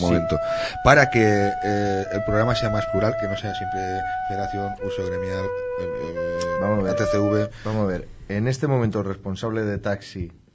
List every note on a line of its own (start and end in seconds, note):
0.00 0.68 E5
0.69 2.04 F#5
2.04 3.40 E5
3.40 4.77 F#5
4.78 6.14 B4
6.14 6.82 C5
6.82 7.51 D5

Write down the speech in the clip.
momento para que eh, el programa sea más plural que no sea siempre Federación Uso Gremial eh, eh, Vamos a ver. ATCV Vamos a ver. En este momento, el responsable de taxi